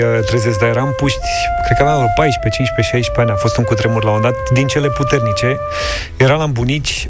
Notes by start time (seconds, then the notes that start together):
0.00 C5
1.19 F5
2.38 E5
2.99 D5
3.62 C5
4.79 D5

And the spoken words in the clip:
uh, trezesc, dar eram puști, cred că aveam 14, 15, 16 ani, a fost un cutremur la un dat, din cele puternice. Eram la bunici,